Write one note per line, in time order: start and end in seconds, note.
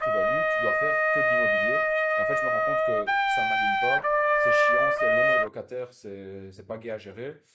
0.00 3.06 D#5
3.06 4.02 G5
4.03 4.97 D5
4.97 5.45 D#5